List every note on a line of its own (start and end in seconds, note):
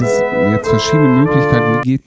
0.00 0.62 G#3
0.00 0.62 B3
0.00 0.63 B4
0.00 0.63 E5
0.62 1.24 A3
0.62 1.26 E4
0.62 1.83 A4
0.62 1.25 C5
1.25 1.83 D3
1.25 1.83 F4
1.25 1.83 D5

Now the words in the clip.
es jetzt verschiedene Möglichkeiten, wie geht